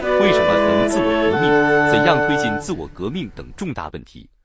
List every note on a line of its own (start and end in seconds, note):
0.00 0.22 B3
0.00 0.45 F#4
0.00 0.88 B4
0.00 0.90 D5
0.26 0.46 A3
0.46 0.90 G#3
0.46 1.34 E4
0.88 1.35 A3
0.88 2.64 A4
0.88 1.31 C#5
1.31 2.66 D3
1.31 2.66 D4
1.31 2.63 F#5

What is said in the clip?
为什么能自我革命、怎样推进自我革命等重大问题，